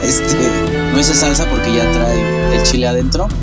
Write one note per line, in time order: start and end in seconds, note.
0.00 0.68 C#4
0.00 0.70 E4
0.00 1.38 A4
0.00 0.68 E5
0.70 1.72 D4
0.70 1.06 D4
0.70 1.37 F#5
1.06 1.39 C#4
1.37 2.04 B3
1.37 2.07 D5
1.37 2.05 G5
1.72 2.06 E4
2.04 2.72 A3
2.04 2.72 F#4
2.04 2.72 C5
2.04 2.72 A5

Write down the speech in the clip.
Este, no hice salsa porque ya trae el chile adentro.